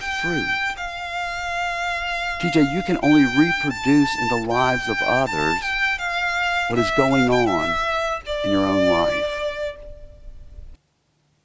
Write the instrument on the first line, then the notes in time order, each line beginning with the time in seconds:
violin
0.00 G5
0.76 F5
3.01 G5
3.70 A5
4.50 G5
5.26 A5
5.61 G5
5.98 F5
6.75 E5
7.10 F5
7.31 G5
7.46 E5
8.26 D5